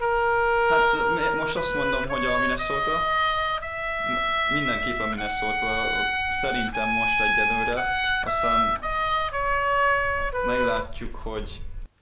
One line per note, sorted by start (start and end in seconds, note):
0.00 1.55 A#4
1.55 2.07 B4
2.08 2.58 C#5
2.58 3.61 D#5
3.61 5.16 E5
5.17 6.72 F#5
6.72 7.76 G#5
7.76 8.26 F#5
8.26 8.78 E5
8.81 9.32 D#5
9.32 10.32 C#5
10.32 10.84 B4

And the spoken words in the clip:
Hát most azt mondom, hogy a Minnesota, mindenképp a Minnesota szerintem most egyelőre, aztán meglátjuk, hogy,